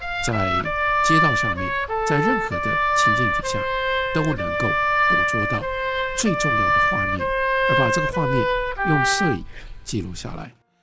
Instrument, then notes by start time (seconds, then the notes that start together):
oboe
0.00 F5
0.32 E5
0.64 D5
1.56 C#5
1.88 A4
2.51 D5
3.42 C5
4.37 D5
5.61 C5
6.25 D5
7.18 C5
8.12 B4
8.76 G4